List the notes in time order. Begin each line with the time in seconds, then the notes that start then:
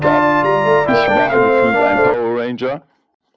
0.00 D4 F4 D5 A5
0.42 G3 A#5
0.64 A3
0.85 A#3 E4 G5
1.09 D4
1.29 A3 C4 C5 F5
1.71 A#3 D4 D5
1.95 A3 C5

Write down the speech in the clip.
gab. Ich war gefühlt ein Power Ranger.